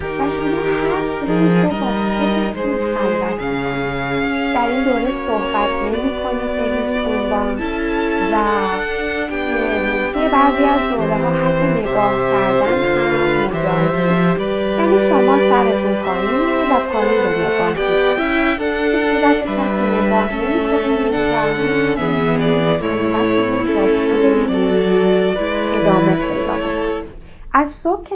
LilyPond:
<<
  \new Staff \with { instrumentName = "violin" } { \time 4/4 \tempo 4 = 71 ais'2 dis''4 c''4 | f''2 cis''4 d''4~ | d''4 a''4 fis''4 g''4 | e''4 c''4 e''4 f''4 |
e''4 d''2 e''4 | fis''4 g''4 fis''4 e''4~ | e''4 fis''4 e''8 d''8 cis''4 | a'4 d''2 cis''4 | }
  \new Staff \with { instrumentName = "violin" } { \time 4/4 g'4. gis'8 ais'4 gis'4~ | gis'2 fis'2~ | fis'4 a'2 g'4~ | g'2 c''4. b'8 |
c''4 b'2 c''4~ | c''4 d''8 e''8 a'4 b'4 | a'2 gis'4 e'4~ | e'4 a'4 b'4. a'8 | }
  \new Staff \with { instrumentName = "viola" } { \time 4/4 dis'1 | cis'2. b4~ | b4 e'4 d'2 | c'2 g'4 f'4 |
g'1 | a'4 g'8 e'8 d'2 | cis'4 d'8 cis'8 b4 a4 | cis'4 fis'4 e'2 | }
  \new Staff \with { instrumentName = "cello" } { \time 4/4 dis4. f8 g4 gis4 | cis4 cis'4 ais4 b4~ | b4 cis'4 d'4 b4 | c'4 e4 c4 d4 |
e8 f8 g2 c'4 | b8 a8 b8 cis'8 d'4 g4 | a4 d4 e4 a,4 | a8 gis8 fis4 gis8 e8 a4 | }
>>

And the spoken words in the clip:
و شما هفت روز رو با خودتون خلوت می‌کنید. در این دوره صحبت نمی کنید به هیچ عنوان و توی بعضی از دوره ها حتی نگاه کردن هم مجاز نیست. یعنی شما سرتون پایینه و پایین رو نگاه می‌کنید. تو صورت کسی نگاه نمی کنیم و می‌گذاریم که اون خلوتمون با خودمون ادامه پیدا بکنه. از صبح که